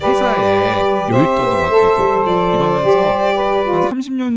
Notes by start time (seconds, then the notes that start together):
0.00 G3 G4 B4 D5
1.11 C4 C5 E5
1.42 B3
1.69 A3 A4
1.97 G3
2.25 F3 D5
2.81 G3 G4
3.34 B4
3.64 F4